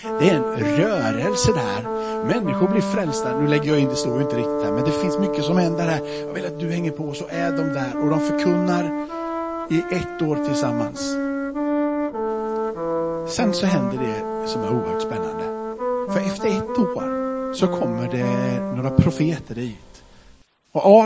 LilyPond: \new Staff \with { instrumentName = "bassoon" } { \time 4/4 \tempo 4 = 99 a4 d'8 cis'8 b4 a4 | g4 a4 d2~ | d1 | cis'4 d'2 e'4 |
f'4 d'4 cis'4 d'4 | a4 e4 f8 g8 a4~ | a2 b8 g8 a8 b8 | c'4 f4 g4 c4 | }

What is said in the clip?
Det är en rörelse där. Människor blir frälsta. Nu lägger jag in, det står ju inte riktigt här, men det finns mycket som händer här. Jag vill att du hänger på, så är de där och de förkunnar i ett år tillsammans. Sen så händer det som är oerhört spännande. För efter ett år så kommer det några profeter dit. Och